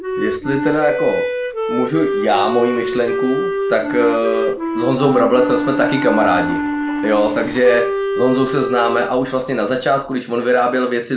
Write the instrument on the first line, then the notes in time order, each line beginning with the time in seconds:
clarinet
0.00 F#4
0.40 D4
0.77 B4
1.53 A4
1.90 G4
2.29 F#4
3.03 G4
3.79 D4
4.20 G4
4.56 E4
4.94 C4
5.30 D4
7.61 G4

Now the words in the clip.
Jestli teda jako můžu já moji myšlenku, tak uh, s Honzou Brablecem jsme taky kamarádi. Jo, takže s Honzou se známe a už vlastně na začátku, když on vyráběl věci